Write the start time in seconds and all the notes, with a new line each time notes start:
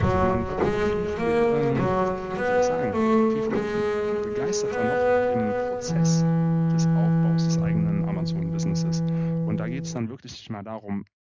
0.01 F#3
0.62 G#3
1.18 A#3
1.78 F#3
2.36 B3
2.93 A3
3.53 G#3
4.71 B3
5.88 E3